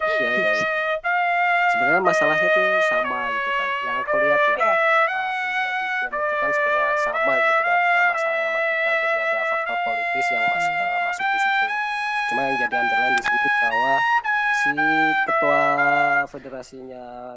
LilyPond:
\new Staff \with { instrumentName = "trumpet" } { \time 4/4 \tempo 4 = 118 dis''2 f''2 | dis''2 cis''2 | d''4 e''4 fis''2 | d''2 e''4 f''4 |
e''2. f''4~ | f''2 g''4 gis''4~ | gis''4 g''4 gis''4 ais''4 | gis''4 g''4 e''4 f''4 | }